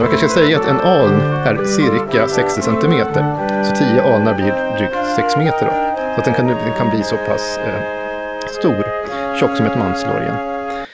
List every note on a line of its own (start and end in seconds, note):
0.00 0.52 A3
0.00 0.53 E4
0.00 0.26 A4
0.00 0.50 C5
0.27 0.52 B4
0.51 1.03 F#3
0.51 0.77 A4
0.51 1.03 A4
0.51 2.06 D5
0.77 1.55 C5
1.03 1.55 D3
1.03 1.29 G4
1.30 1.55 F#4
1.55 2.07 G3
1.55 1.80 G4
1.55 1.81 B4
1.80 2.05 F4
1.80 2.08 A4
2.06 2.30 C4
2.06 2.31 E4
2.06 2.58 G4
2.06 2.83 E5
2.30 2.56 B3
2.30 2.57 D4
2.58 3.09 A3
2.58 3.10 C4
2.58 3.36 A4
2.83 3.35 F#5
3.09 3.35 D3
3.09 4.39 D4
3.36 4.39 G3
3.36 4.40 B4
3.36 4.91 G5
4.39 4.91 C4
4.39 4.91 D#4
4.39 5.18 C5
4.91 5.43 D4
4.91 5.43 F4
4.91 5.44 F5
5.18 5.93 A#4
5.43 8.53 D#4
5.43 5.69 D#4
5.43 5.95 G5
5.69 5.94 D4
5.93 6.20 C4
5.93 6.44 C5
5.93 6.44 G#5
6.21 6.46 A#3
6.44 6.72 G#3
6.44 6.97 C#5
6.44 6.96 A#5
6.73 6.98 G3
6.98 9.05 G#3
6.98 9.05 C5
6.98 8.53 G#5
8.54 10.85 G#4
8.54 9.06 D#5
9.05 10.85 C#4
9.05 10.85 C#5
9.05 10.85 F5